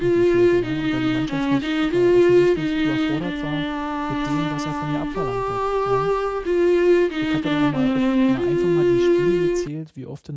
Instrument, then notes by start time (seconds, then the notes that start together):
viola
0.00 F4
0.62 D#4
1.28 C#4
1.61 D#4
1.91 F4
2.55 D#4
3.23 D4
5.14 G4
6.45 F4
7.10 D#4
7.43 D4
7.72 C4
8.37 F4